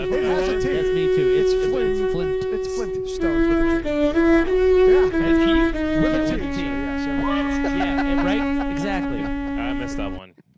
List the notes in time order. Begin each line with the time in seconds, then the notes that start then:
0.01 F#4
3.19 E4
3.83 D4
4.14 E4
4.46 F#4
5.11 E4
5.73 D#4
6.40 C#4